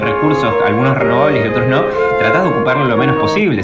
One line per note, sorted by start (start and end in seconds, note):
0.00 0.23 C#4
0.00 0.98 F4
0.00 0.48 G#4
0.00 0.98 C#5
0.23 0.47 C4
0.47 0.96 A#3
0.47 0.72 A#4
0.74 1.47 C#5
0.98 1.47 G3
0.98 1.46 A#4
0.98 1.95 D#5
1.47 1.93 G#3
1.47 1.71 G#4
1.47 2.45 C5
1.71 1.94 G4
1.93 2.42 A3
1.93 2.91 F4
1.93 2.42 F5
2.42 2.92 A#3
2.42 3.42 A#4
2.42 2.66 C#5
2.67 2.91 C5
2.92 3.41 D#3
2.92 3.16 F#4
2.92 3.42 C#5
3.16 3.40 D#4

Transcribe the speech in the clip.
recursos, algunos renovables y otros no, tratás de ocuparlo lo menos posible,